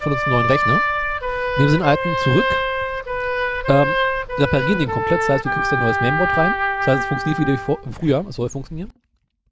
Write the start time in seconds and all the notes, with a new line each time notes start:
0.00 D5
1.21 B4
1.82 C5
3.06 B4
3.64 C5
4.28 B4
4.87 A4
5.44 G4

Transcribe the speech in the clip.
von uns einen neuen Rechner. nehmen sie den alten zurück, ähm, reparieren den komplett, das heißt, du kriegst ein neues Mainboard rein, das heißt, es funktioniert wie vor, früher, es soll funktionieren,